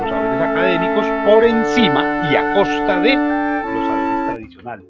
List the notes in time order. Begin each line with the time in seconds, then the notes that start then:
0.00 A3 C#4 A4 E5
1.45 D3 D4 F#5
2.92 D4
3.28 G5
3.62 C#4 E4 A5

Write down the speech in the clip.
los saberes académicos por encima y a costa de los saberes tradicionales,